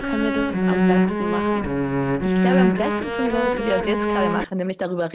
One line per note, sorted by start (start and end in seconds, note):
0.00 0.53 C#4
0.53 1.08 F#3
1.08 1.64 G#3
1.64 2.20 C#3
2.20 2.76 F#3
2.76 3.02 G#3
3.02 3.30 A#3
3.30 3.57 B3
3.57 3.83 A#3
3.83 4.39 G#3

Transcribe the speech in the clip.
können wir das am besten machen? Ich glaube, am besten tun wir das, wie wir das jetzt gerade machen, nämlich darüber